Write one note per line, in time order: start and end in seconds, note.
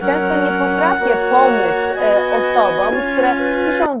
0.00 0.97 F#3
0.00 0.97 C#4
0.00 0.98 A#4
0.00 1.93 F#5
0.97 1.95 A#3
0.97 2.91 F#4
0.97 1.96 C#5
1.93 2.93 B3
1.93 2.92 D#5
1.93 3.86 G#5
2.92 3.86 C#4
2.92 3.86 F4
2.92 3.39 C#5
3.39 3.86 B4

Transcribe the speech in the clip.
często nie potrafię pomóc e, osobom, które piszą